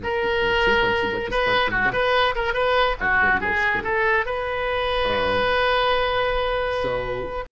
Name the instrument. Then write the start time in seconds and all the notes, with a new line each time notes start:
oboe
0.03 A#4
1.30 B4
1.70 F#4
1.92 B4
2.35 A#4
2.53 B4
3.00 F#4
3.40 G#4
3.83 A4
4.25 B4